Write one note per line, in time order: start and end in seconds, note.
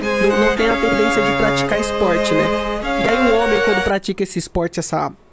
0.00 0.56 G#3
0.00 3.37 G#4
0.00 0.57 C5
0.00 0.29 G#5
0.29 0.56 F#5
0.56 1.14 C#4
0.56 1.67 C#5
0.56 1.68 F5
1.14 1.70 C#3
1.67 2.82 G#3
1.67 2.79 C5
1.67 2.82 D#5
2.81 3.09 C#4
2.81 3.90 C#5
2.81 3.38 F5
3.09 3.35 C4
3.35 3.90 A#3
3.35 3.90 A#4
3.35 3.90 F#5